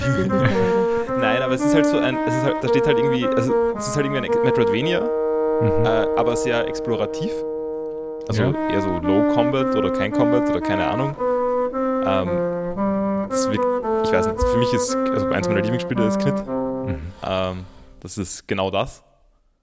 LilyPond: \new Staff \with { instrumentName = "bassoon" } { \time 4/4 \tempo 4 = 113 cis'8 c'8 ais4 c'4 d'4 | dis'4 ais4 c'8 ais8 gis4 | ais4 dis2.~ | dis1 |
dis'4 d'4 c'4 d'4 | dis'4 b4 c'4 f4 | g4 c'8 b8 a4 b4 | c'4 f4 g4 c4 | }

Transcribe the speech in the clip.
Spiel mittlerweile. Nein, aber es ist halt so ein, es ist halt, da steht halt irgendwie, also es ist halt irgendwie ein Metroidvania, Mhm. äh, aber sehr explorativ. Also Ja. eher so Low Combat oder kein Combat oder keine Ahnung. Ähm, das wirkt, ich weiß nicht, für mich ist, also eins meiner Lieblingsspiele ist Knit. Mhm. Ähm, das ist genau das.